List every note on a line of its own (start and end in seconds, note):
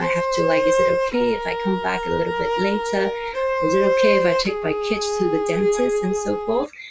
0.00 1.11 C5
1.12 3.34 A#4
3.34 4.45 C5
4.45 6.66 G#4